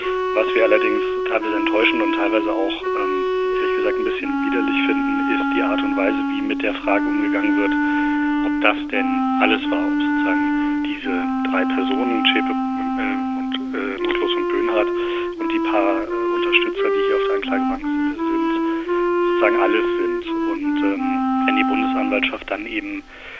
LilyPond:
\new Staff \with { instrumentName = "clarinet" } { \time 4/4 \tempo 4 = 86 fis'2 e'2 | fis'2 cis'2~ | cis'4.~ cis'16 d'2~ d'16~ | d'8. c'4 d'2 c'16~ |
c'1 | f'2 e'4 f'4 | g'4 c'8 d'8 e'4 f'4~ | f'4 e'8 d'8 c'2 | }